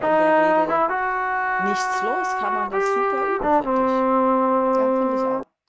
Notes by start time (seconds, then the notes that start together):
0.01 D#4
0.68 E4
0.89 F#4
2.72 G4
3.42 D4
3.64 C4